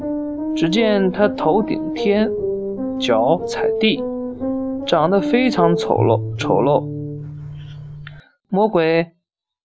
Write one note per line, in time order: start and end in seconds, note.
0.00 0.37 D4
0.37 0.75 D#4
0.75 1.15 B3
1.20 1.37 C4
1.37 1.57 D4
1.59 1.95 D#4
1.95 2.15 A#3
2.18 2.38 G#3
2.39 2.77 G3
2.77 3.37 C4
3.39 3.57 A#3
3.57 3.95 A3
3.95 4.35 B3
4.40 4.79 C4
4.79 5.17 C#4
5.17 5.55 D4
5.55 5.95 A3
5.96 6.36 A2
6.40 7.20 D3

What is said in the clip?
只见他头顶天，脚踩地。长得非常丑陋，丑陋。魔鬼